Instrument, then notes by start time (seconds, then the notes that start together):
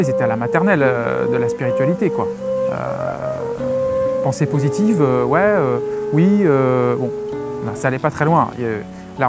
horn
0.00 C5
0.40 A#4
0.77 G#4
1.00 A#4
1.59 C5
1.97 A#4
2.39 C5
2.82 C#5
2.97 D#5
3.06 F5
3.19 D#5
3.39 A#4
3.57 C5
4.40 G#4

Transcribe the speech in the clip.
ils étaient à la maternelle de la spiritualité, quoi. pensée positive, ouais, oui, bon, ça n'allait pas très loin la